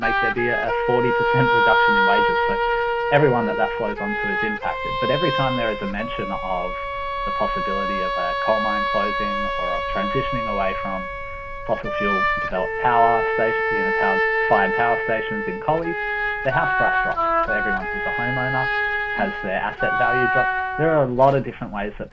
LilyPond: \new Staff \with { instrumentName = "oboe" } { \time 4/4 \tempo 4 = 91 g'8 gis'8 ais'2.~ | ais'2 gis'4 c''4~ | c''4 cis''2.~ | cis''1~ |
cis''2 d''4 a'4~ | a'1 | gis'4 fis'4 e'8 fis'8 gis'4~ | gis'2 fis'2 | }